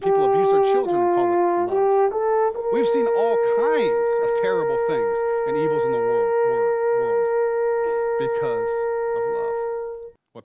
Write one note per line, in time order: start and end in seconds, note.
0.01 0.85 G4
0.85 1.68 F4
1.68 2.10 G4
2.11 2.54 A4
2.54 10.15 A#4